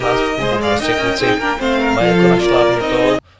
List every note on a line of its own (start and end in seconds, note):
0.00 0.38 D#4
0.00 0.36 G4
0.00 0.39 A#4
0.00 0.60 D#5
0.38 0.80 G#3
0.38 0.78 G#4
0.38 0.61 C5
0.61 0.79 D5
0.61 0.81 F5
0.79 0.98 D#4
0.79 1.20 A#4
0.79 1.19 D#5
0.79 1.60 G5
0.98 1.17 C#4
1.17 1.37 C4
1.17 1.40 D#4
1.17 1.39 G#4
1.37 1.57 A#3
1.37 1.57 D4
1.37 1.59 A#4
1.57 1.99 A3
1.57 1.97 C4
1.57 1.79 C5
1.57 2.39 F5
1.79 1.99 A#4
1.99 2.38 F3
1.99 2.80 F4
1.99 2.43 A4
2.38 2.78 A#3
2.38 3.01 A#4
2.38 2.79 D5
2.79 3.19 C4
2.79 3.19 D#4
2.79 3.19 D#5
3.01 3.19 G#4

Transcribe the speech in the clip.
nás v klubu. Prostě kluci mají jako našlápnuto